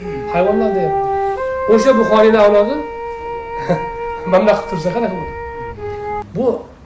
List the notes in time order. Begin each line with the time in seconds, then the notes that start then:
0.00 G#4
0.44 G4
1.36 C5
2.28 A#4
5.77 G#4